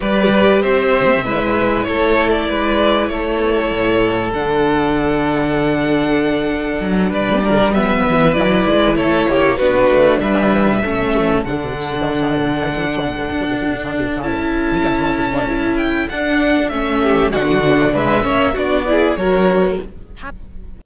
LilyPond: <<
  \new Staff \with { instrumentName = "violin" } { \time 4/4 \tempo 4 = 97 d''4 e''2 cis''8. d''16~ | d''4 cis''2 fis''4~ | fis''2.~ fis''8 d''8~ | d''8 e''4 d''4 cis''4 b'8~ |
b'8 e''2 fis''4.~ | fis''2. a''4~ | a''4. g''8 fis''4 e''4 | fis''4 e''4 d''4 cis''4 | }
  \new Staff \with { instrumentName = "violin" } { \time 4/4 b'4 c''4 b'4 a'4 | b'4 a'2.~ | a'2.~ a'8 b'8 | ais'8 b'2 a'8 g'8 fis'8~ |
fis'8 b'4 a'2~ a'8~ | a'1~ | a'2.~ a'8 g'8 | fis'4 b'8 cis''8 fis'8 gis'8 ais'4 | }
  \new Staff \with { instrumentName = "viola" } { \time 4/4 g'2 e'2~ | e'2. d'4~ | d'1~ | d'8 b4 e'2 d'8~ |
d'4. cis'4 d'4.~ | d'2. e'4~ | e'8. d'16 e'4 d'4 cis'4 | d'4. cis'8 d'8 e'8 fis'4 | }
  \new Staff \with { instrumentName = "cello" } { \time 4/4 g4 c'4 gis4 a4 | gis4 a4 a,4 d4~ | d2. fis8 g8~ | g4 e8 fis8 gis8 a8 ais8 b8 |
a8 g4 a4 d4.~ | d4. d'4. cis'4~ | cis'2 d'4 a4 | d4 gis8 ais8 b4 fis4 | }
>>